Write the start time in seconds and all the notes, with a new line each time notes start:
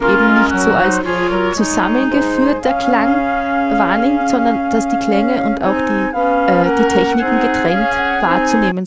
0.00 A#3 C#4 F4 A#4
0.26 G#3
0.49 F#3 F#4
0.79 D#4 C5
1.02 F3 F4 G#4 C#5
1.30 F#3 A#4
1.55 G#3 D#4 G#4
2.09 G#2 C5
2.61 C#3 C#4 F5
5.07 C#4
5.60 C4 D#4 G#5
6.12 B3 C#4 F5
6.62 A#3 A#4 F#5
7.18 C4 D#4 G#4
7.67 C#4 F5
7.95 F#5
8.21 C4 D#4 G#5